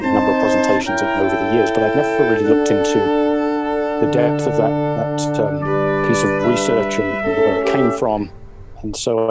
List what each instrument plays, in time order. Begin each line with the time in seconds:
0.00 tuba C4, horn D#4, violin C5, trumpet A5
0.82 tuba C#4, horn E4, violin A#4, trumpet G5
1.23 violin A4
2.43 horn D4, tuba D4, trumpet F#5
4.04 tuba D3
5.60 tuba G3, violin B4, trumpet D5
6.42 trumpet E5
7.22 tuba A3, horn C#4, violin A4
7.62 violin G4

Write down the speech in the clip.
number of presentations and over the years. But I'd never really looked into the depth of that that um, piece of research and, and where it came from. And so